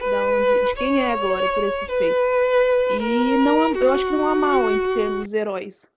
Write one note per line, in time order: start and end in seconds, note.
0.00 0.75 B4
0.75 1.88 C#5
1.88 2.99 B4
2.99 3.74 A#4
3.74 5.24 F#4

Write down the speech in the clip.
Da onde, de quem é a glória por esses feitos. E não, eu acho que não há mal em termos heróis.